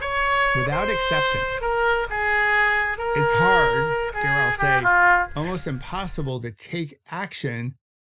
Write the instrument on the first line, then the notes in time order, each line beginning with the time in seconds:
oboe
0.00 C#5
0.71 C5
1.61 A#4
2.09 G#4
2.98 A#4
4.14 G#4
4.58 G4
4.82 F4